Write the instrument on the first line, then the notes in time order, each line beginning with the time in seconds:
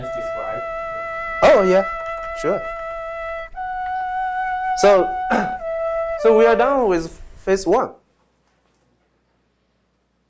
flute
0.00 E5
3.53 F#5
5.59 E5
6.18 D5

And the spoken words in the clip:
is described? Oh yeah, sure. So, so we are done with phase one.